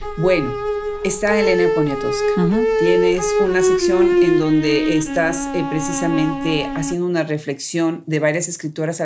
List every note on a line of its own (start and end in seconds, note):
0.01 1.26 G#4
1.26 1.87 A4
1.87 2.50 G#4
2.51 3.14 A4
3.17 3.48 G#4
3.48 3.79 F#4
3.79 4.42 F4
4.43 5.05 D#4
5.05 6.95 C#4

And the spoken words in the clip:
Bueno, está Elena Poniatowska. Tienes una sección en donde estás eh, precisamente haciendo una reflexión de varias escritoras a